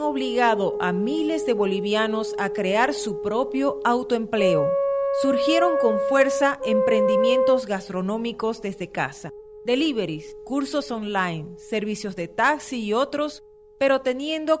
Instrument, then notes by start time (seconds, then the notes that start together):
horn
0.00 G#4
4.35 C#5
6.60 C5
7.64 G#4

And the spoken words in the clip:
obligado a miles de bolivianos a crear su propio autoempleo. surgieron con fuerza emprendimientos gastronómicos desde casa, deliveries, cursos online, servicios de taxi y otros, pero teniendo